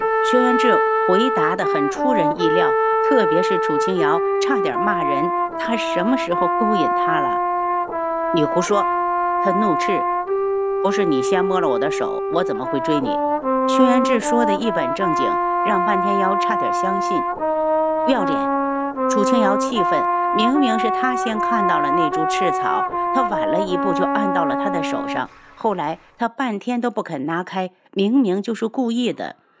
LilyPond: \new Staff \with { instrumentName = "trombone" } { \time 4/4 \tempo 4 = 76 a'2 g'8 d'8 a'4~ | a'4 g'4 f'4 e'4 | f'2 e'4 f'4~ | f'4 g'2. |
e'8 d'8 c'4 d'8 e'8 f'4~ | f'2 dis'4 cis'4 | c'4 f'4 fis'4 f'4 | fis'4 f'8 dis'8 cis'2 | }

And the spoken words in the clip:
轩辕志回答的很出人意料，特别是楚清瑶差点骂人。他什么时候勾引他了？你胡说！他怒斥：“不是你先摸了我的手，我怎么会追你？”轩辕志说的一本正经，让半天妖差点相信。不要脸！楚清瑶气愤，明明是他先看到了那株赤草，他晚了一步就按到了他的手上。后来他半天都不肯拿开，明明就是故意的。